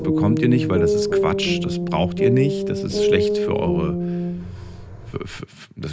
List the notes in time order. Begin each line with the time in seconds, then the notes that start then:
0.00 D#3
0.72 G#3
1.10 G3
1.45 F3
2.17 G3
2.92 G#3
3.64 F3